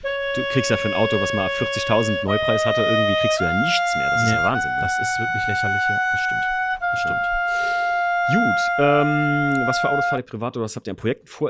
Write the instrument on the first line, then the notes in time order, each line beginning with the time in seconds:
clarinet
0.03 C#5
2.27 D#5
3.38 F5
4.51 F#5
6.80 F5